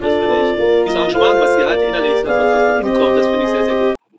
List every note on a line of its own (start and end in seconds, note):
0.00 0.27 D4
0.00 1.97 F4
0.00 0.58 A4
0.00 0.86 D5
0.28 0.56 C4
0.58 1.13 A#3
0.58 1.14 A#4
0.86 1.13 D#5
1.13 1.67 A3
1.13 1.70 C5
1.13 1.68 F5
1.67 2.24 A#3
1.67 2.25 A#4
1.67 2.24 D5
1.98 2.25 G4
2.25 2.82 B3
2.25 2.82 G#4
2.25 2.82 D5
2.25 2.83 F5
2.82 3.95 C4
2.82 3.39 G4
2.82 3.95 C5
2.82 3.95 D#5
3.42 3.69 G#4
3.69 3.95 G4